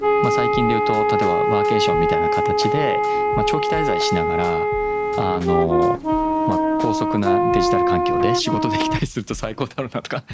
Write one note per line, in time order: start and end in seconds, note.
0.01 5.41 G#4
5.41 5.66 G4
5.66 5.96 F4
6.01 7.20 D#4
7.20 8.40 F4
8.41 8.99 D#4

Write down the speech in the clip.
まあ、最近で言うと例えばワーケーションみたいな形で、まあ、長期滞在しながらあのまあ、高速なデジタル環境で仕事できたりすると最高だろうなとか。